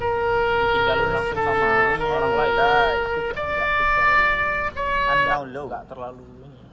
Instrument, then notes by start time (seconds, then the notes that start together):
oboe
0.00 A#4
1.35 A4
1.99 A#4
3.36 D5
4.75 C#5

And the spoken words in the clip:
ditinggalin Terus langsung sama orang lain tai. aku kayaknya nggak prepare Nggak- nggak terlalu ini.